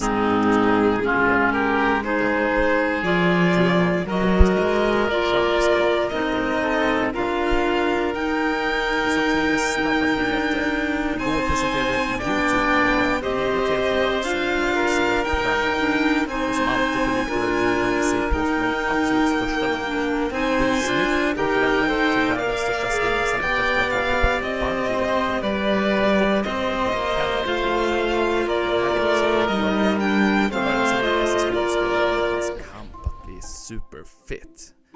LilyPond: <<
  \new Staff \with { instrumentName = "violin" } { \time 4/4 \tempo 4 = 59 gis'4. ais'8 c''4 d''4 | dis''4 d''4 dis''4 f''4 | g''2. gis''4 | g''4 dis''4 f''4 g''4 |
gis''2 g''2 | gis''4 g''4 f''4 g''8 f''8 | dis''4 d''4 dis''4 f''4 | d''4 dis''8 g''8 f''8 dis''8 d''4 | }
  \new Staff \with { instrumentName = "oboe" } { \time 4/4 dis'4 f'8 g'8 gis'2 | ais'2~ ais'8 a'8 ais'4~ | ais'2. c''4 | d''4 c''4. ais'4. |
c''4 ais'2. | c''4 ais'8 c''8 d''2~ | d''8 c''8 b'4 c''2 | ais'2 c''4 ais'4 | }
  \new Staff \with { instrumentName = "clarinet" } { \time 4/4 c'4 cis'4 dis'4 f'4 | fis'4 f'4 dis'4 f'4 | dis'1 | d'4 g'4 f'4 dis'8 d'8 |
dis'4 f'4 dis'4. d'8 | dis'8 f'8 g'8 a'8 ais'8 gis'8 g'4~ | g'2. f'4~ | f'4 dis'8 d'8 c'8 f'4. | }
  \new Staff \with { instrumentName = "cello" } { \time 4/4 gis,4 gis2 f4 | fis8 gis8 ais4 c'4 d'4 | dis'2 d'4 c'4 | b4 c'4 d'4 dis'4 |
c'4 d'4 dis'4 ais4 | c'8 d'8 dis'4 ais4 b4 | c'4 g4 c'8 ais8 a4 | ais8 a8 g4 a4 ais4 | }
>>